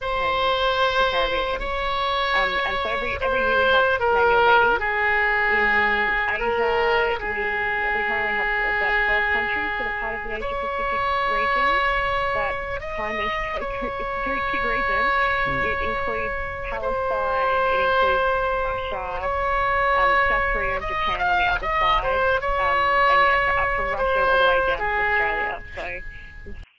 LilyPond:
\new Staff \with { instrumentName = "oboe" } { \time 4/4 \tempo 4 = 75 c''2 cis''2 | c''4 ais'4 gis'2 | ais'4 gis'2.~ | gis'4 cis''2. |
dis''4 cis''2.~ | cis''4 c''2. | cis''2 dis''8 f''8 dis''8 c''8 | cis''2 c''4 gis'4 | }